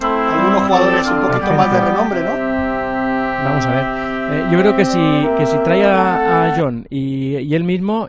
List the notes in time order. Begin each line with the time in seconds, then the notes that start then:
0.00 A3 C4 E4 C5
0.35 G3
0.68 F3 A4 D5
1.03 D3 F4
1.39 G3 B3 G4
2.09 C3 C4 E5
4.53 C4
4.87 D5
5.21 A#3 E5
5.91 A3 A4 F#5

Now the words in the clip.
algunos jugadores un poquito más de renombre, ¿no? Vamos a ver. Eh, yo creo que si, que si trae a, a John y, y él mismo,